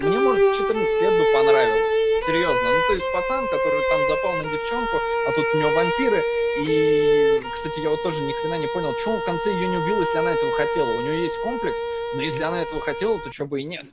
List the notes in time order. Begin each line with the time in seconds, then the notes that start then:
0.01 G4
0.74 A4
2.21 B4
2.98 C5
4.43 A#4
6.67 A4
7.42 A#4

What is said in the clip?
Мне, может, в 14 лет бы понравилось. Серьезно. Ну, то есть пацан, который там запал на девчонку, а тут у него вампиры. И, кстати, я вот тоже ни хрена не понял, что он в конце ее не убил, если она этого хотела. У нее есть комплекс, но если она этого хотела, то что бы и нет.